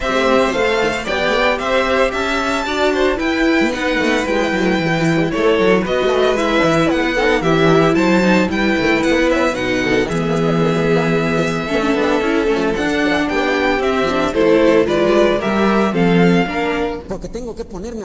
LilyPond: <<
  \new Staff \with { instrumentName = "violin" } { \time 4/4 \tempo 4 = 113 e''4 f''4 g''4 e''4 | a''2 g''4 fis''4 | g''2 cis''4 dis''4 | e''4 fis''4 e''4 a''4 |
g''4 fis''8 e''8 fis''4 e''4~ | e''1 | fis''4 g''4 e''4 c''4 | d''4 e''4 f''2 | }
  \new Staff \with { instrumentName = "violin" } { \time 4/4 c''2 d''4 c''4 | e''4 d''8 c''8 b'2~ | b'2 a'4 b'4~ | b'4. a'8 g'4 c''4 |
b'2~ b'8 a'8 gis'4~ | gis'2 a'2~ | a'4 g'2 a'4 | b'4 ais'4 a'4 ais'4 | }
  \new Staff \with { instrumentName = "viola" } { \time 4/4 g'4 a'4 g'2~ | g'4 fis'4 e'4 dis'4 | e'2. fis'4 | e'4. dis'8 e'4. dis'8 |
e'2 dis'4 b4~ | b2 cis'8 d'8 e'8 cis'8 | d'2 c'8 d'8 e'4 | f'4 g'4 c'4 d'4 | }
  \new Staff \with { instrumentName = "cello" } { \time 4/4 c'4 a4 b4 c'4 | cis'4 d'4 e'4 b8 a8 | gis8 fis8 e4 a8 fis8 b8 a8 | gis8 e8 b4 e4 fis4 |
g8 a8 b4 b,4 e4~ | e2 a8 b8 cis'8 a8 | d'4 b4 c'4 a4 | gis4 g4 f4 ais4 | }
>>